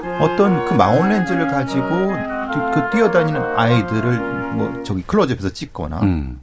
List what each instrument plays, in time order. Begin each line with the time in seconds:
0.00 bassoon F3, clarinet F4, oboe C5, flute G#5
0.41 bassoon A#3, oboe C#5, flute F#5
0.80 bassoon C4, clarinet D#4, oboe G#4
1.21 clarinet C#4, bassoon C#4, flute F5
1.65 bassoon F#3, oboe A#4, flute D#5
2.06 bassoon G#3, clarinet C4, oboe G#4
2.28 oboe F#4
2.46 bassoon A3, oboe F4, flute F5
2.89 bassoon A#3, clarinet A#3, flute C#5
3.30 bassoon D#3, oboe F#4, flute C5
3.69 bassoon F3, oboe F4
3.93 clarinet A3
4.11 bassoon A#2, clarinet C#4, flute A#4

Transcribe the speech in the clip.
어떤 그 망원 렌즈를 가지고 뛰- 그 뛰어다니는 아이들을 뭐 저기 클로즈업해서 찍거나 음.